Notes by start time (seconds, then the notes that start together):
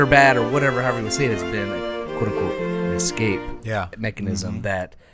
0.00 B3 D4 G4 D5
0.51 C4 E5
1.03 A3 F4 F5
1.29 D#5
1.42 F5
1.55 A#3 D5
2.05 D#3 G4 C5
2.32 A3
2.45 G3
2.56 F3 A3 F4
3.07 A#2 D4 A#4